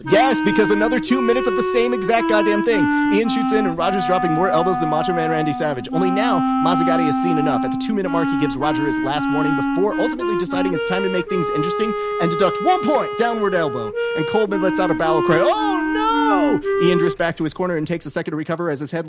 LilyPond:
\new Staff \with { instrumentName = "clarinet" } { \time 4/4 \tempo 4 = 112 dis'2 fis'2 | e'4 d'4 c'4 b4~ | b2. c'4~ | c'2. cis'4 |
dis'4 cis'4. dis'8 f'8 cis'8 | ais'4 gis'2.~ | gis'2 ais'4 dis'4 | f'4 dis'4 d'4 g'4 | }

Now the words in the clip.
Yes, because another two minutes of the same exact goddamn thing. Ian shoots in, and Roger's dropping more elbows than Macho Man Randy Savage. Only now, Mazzagatti has seen enough. At the two minute mark, he gives Roger his last warning before ultimately deciding it's time to make things interesting and deduct one point downward elbow. And Coleman lets out a battle cry. Oh Oh! no! Ian drifts back to his corner and takes a second to recover as his head